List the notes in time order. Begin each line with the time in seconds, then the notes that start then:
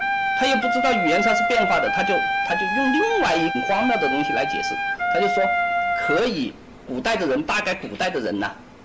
0.00 G5
0.62 F5
1.86 G5
2.47 G#5
3.09 G5
4.98 F5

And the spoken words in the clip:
他又不知道语言它是变化的，他就他就用另外一种荒谬的东西来解释，他就说可以，古代的人大概古代的人呢，